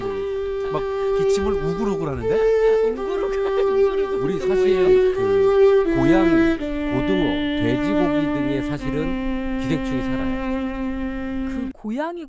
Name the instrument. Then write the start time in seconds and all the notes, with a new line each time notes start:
viola
0.00 G4
2.21 A4
2.96 G4
4.40 F#4
5.14 G4
5.85 E4
6.59 D4
8.78 C4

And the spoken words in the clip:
모르겠 막 기침을 우글우글 하는데? 우구르갈 우구르갈 우리 또 사실 뭐예요? 그 고양이, 고등어, 돼지고기 등에 사실은 기생충이 살아요. 그 고양이